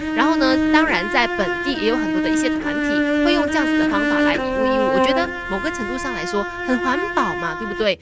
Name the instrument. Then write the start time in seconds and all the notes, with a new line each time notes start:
cello
0.00 D#4
0.90 F4
1.73 D#4
2.62 D4
3.47 D#4
3.91 D4
4.36 C4
5.25 F4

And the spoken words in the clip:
然后呢，当然在本地也有很多的一些团体会用这样子的方法来以物易物。我觉得某个程度上来说很环保嘛，对不对？